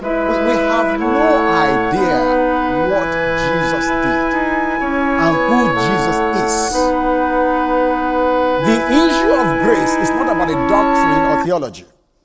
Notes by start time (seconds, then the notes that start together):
0.00 G#3 E4 B4 E5
0.98 A3 C#5 F#5
1.92 B3 D#4 B4
2.87 E3 E4 G#5
3.87 E4
4.32 D#4
4.80 C#4 C#5
5.30 B3
5.74 A3 F#5
6.70 B3 D#4 B4
8.59 E4 G#5
9.58 D#4
10.48 C#4 C#5 A5